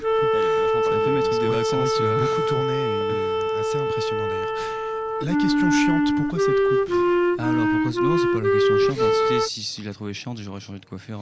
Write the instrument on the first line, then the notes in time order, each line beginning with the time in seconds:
clarinet
0.00 A4
5.27 D4
6.34 G4
6.87 F4
7.37 D#4
7.93 F4
8.40 G4
8.95 A4